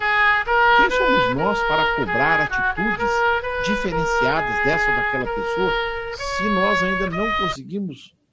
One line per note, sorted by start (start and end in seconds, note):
0.00 0.45 G#4
0.46 0.89 A#4
0.89 1.35 B4
1.38 2.06 A#4
2.06 2.49 G#4
2.49 2.72 F#4
2.76 2.98 G#4
2.98 3.42 A#4
3.42 3.88 B4
3.90 4.35 A#4
4.35 5.25 G#4
5.25 6.16 A#4
6.18 7.10 C#5
7.11 7.56 D#5